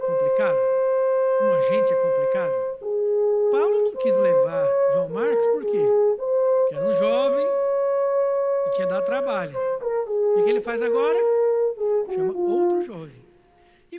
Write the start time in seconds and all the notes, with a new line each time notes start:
0.00 C5
2.81 G#4
3.94 C5
4.49 C#5
5.09 A#4
5.60 G#4
6.18 C5
6.73 C#5
9.53 C5
9.81 A#4
10.06 G#4
10.65 A#4
11.77 G#4
12.07 F#4
12.33 F4